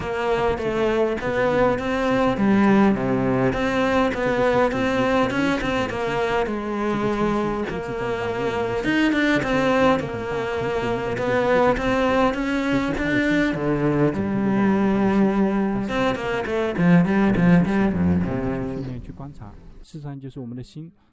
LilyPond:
\new Staff \with { instrumentName = "cello" } { \time 4/4 \tempo 4 = 102 ais4 a4 b4 c'4 | g4 c4 c'4 b4 | c'4 cis'8 c'8 ais4 gis4~ | gis4 ais2 dis'8 d'8 |
c'4 ais2 b4 | c'4 cis'4 d'4 d4 | g2. c'8 ais8 | a8 f8 g8 f8 g8 f,8 c4 | }